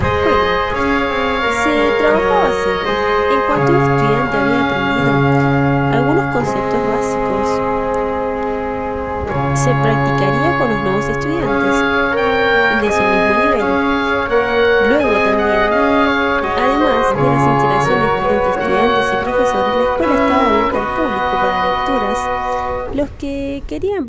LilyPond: <<
  \new Staff \with { instrumentName = "oboe" } { \time 4/4 \tempo 4 = 84 dis''4 f''2 dis''4~ | dis''4 f''2.~ | f''4 dis''2.~ | dis''4 cis''2. |
f''4 g''4 gis''4 f''4 | fis''4 gis''8 fis''8 f''4 dis''4 | cis''2 fis''4 dis''4 | e''4 dis''2. | }
  \new Staff \with { instrumentName = "flute" } { \time 4/4 c''4 cis''2. | c''4 cis''4 gis'2~ | gis'1~ | gis'1 |
cis''2 dis''4 cis''4~ | cis''4 dis''4. cis''4 c''8 | gis'4 ais'8 b'8 cis''4 b'4~ | b'8 ais'8 b'2. | }
  \new Staff \with { instrumentName = "trombone" } { \time 4/4 gis'2 ais'2 | gis'2 cis'2~ | cis'4 c'2.~ | c'4 f'2. |
gis'4 ais'4 gis'2 | ais'4 gis'2 fis'4 | f'4 fis'2. | e'4 fis'2. | }
  \new Staff \with { instrumentName = "double bass" } { \time 4/4 gis4 cis'8 c'8 ais8 gis8 fis4 | gis4 cis4 cis'4 cis4~ | cis4 gis2.~ | gis4 cis2. |
cis'4 c'8 ais8 c'4 cis'4 | ais4 c'4 cis'4 gis4 | cis4 fis8 gis8 ais4 b4 | cis'4 b2. | }
>>